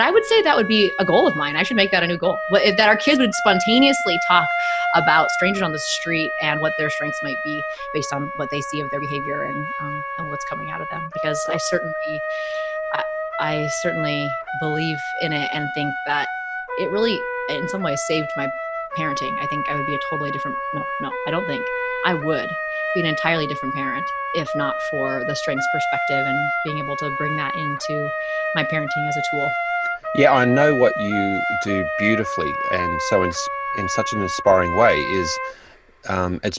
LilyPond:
\new Staff \with { instrumentName = "trumpet" } { \time 4/4 \tempo 4 = 54 cis''2 dis''4 f''4~ | f''4 dis''2 cis''4~ | cis''2 dis''2 | e''4 fis''2 b'4 |
e''4 cis''2 b'4 | dis''4 cis''4 dis''4 f''4 | cis''4 dis''4 f''4 dis''4 | f''8 dis''8 cis''8 c''8 cis''4 c''4 | }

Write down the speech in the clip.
i would say that would be a goal of mine i should make that a new goal that our kids would spontaneously talk about strangers on the street and what their strengths might be based on what they see of their behavior and um, and what's coming out of them because i certainly I, I certainly believe in it and think that it really in some ways saved my parenting i think i would be a totally different no no i don't think I would be an entirely different parent if not for the strengths perspective and being able to bring that into my parenting as a tool. Yeah, I know what you do beautifully and so in, in such an inspiring way is um, it's